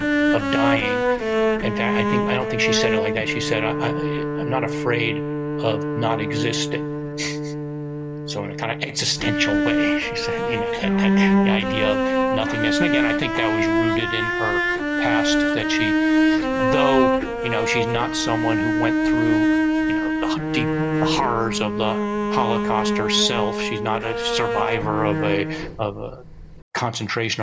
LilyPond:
\new Staff \with { instrumentName = "cello" } { \time 4/4 \tempo 4 = 75 d'8 cis'8 b8 a8 gis4 a4 | d1~ | d2.~ d8 d'8~ | d'8 ais4 g4 c'4 d'8~ |
d'8 e'4 f'4 d'4 dis'8~ | dis'8 c'4 ais4 dis'4.~ | dis'4. dis4 gis4.~ | gis2 ais4 dis4 | }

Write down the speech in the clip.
of dying. In fact, I think, I don't think she said it like that. She said, I, I, I'm not afraid of not existing. So in a kind of existential way, she said, you know, that, that the idea of nothingness. And again, I think that was rooted in her past that she, though, you know, she's not someone who went through, you know, the deep, the horrors of the Holocaust herself. She's not a survivor of a, of a concentration